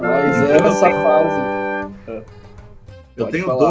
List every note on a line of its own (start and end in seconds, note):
0.00 0.47 F3
0.00 0.50 A4
0.00 0.24 D5
0.00 0.48 F5
0.26 0.47 C5
0.47 1.88 G3
0.47 1.91 D4
0.47 1.88 B4
0.47 1.89 G5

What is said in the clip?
Mas então, é essa tenho... fase. Ah, eu tenho falar.